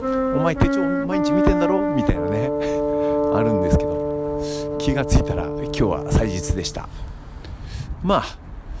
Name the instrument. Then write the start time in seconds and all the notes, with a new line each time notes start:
bassoon
0.00 C4
0.54 C#4
1.09 D4
2.11 D3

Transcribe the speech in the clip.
お前手帳毎日見てんだろみたいなねあるんですけど気がついたら今日は祭日でした。まあ